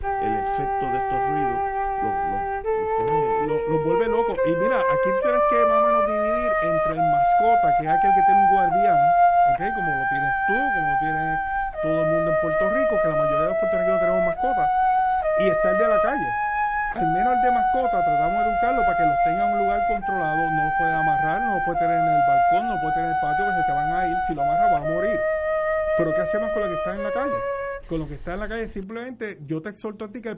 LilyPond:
\new Staff \with { instrumentName = "flute" } { \time 4/4 \tempo 4 = 69 g'2. a'4 | ais'4 c''4 d''4 dis''4 | f''4 g''4 f''4 g''4~ | g''4. dis''2 e''8~ |
e''8 fis''4 dis''4 gis''4 fis''8~ | fis''8 f''2~ f''8 g''4~ | g''4 f''4 fis''2 | f''8 dis''2~ dis''8 cis''4 | }